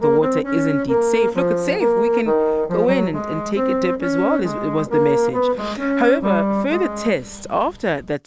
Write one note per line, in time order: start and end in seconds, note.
0.00 0.21 A#3
0.21 0.43 C4
0.43 0.87 C#4
0.87 1.32 A#3
1.34 1.79 F3
1.79 2.23 A#3
2.24 2.68 D#3
2.68 2.87 F3
2.87 3.09 F#3
3.13 3.54 G#3
3.54 3.99 C4
3.99 4.43 C#4
4.43 4.87 G#3
4.90 5.32 A#3
5.32 5.54 B3
5.57 5.76 G#3
5.76 6.21 C#4
6.22 6.66 G3
6.69 7.13 G#3